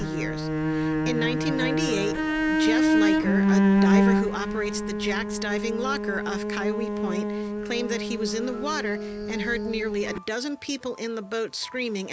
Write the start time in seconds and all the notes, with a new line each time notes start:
0.00 D#3
2.14 D#4
3.23 G3
4.26 G#3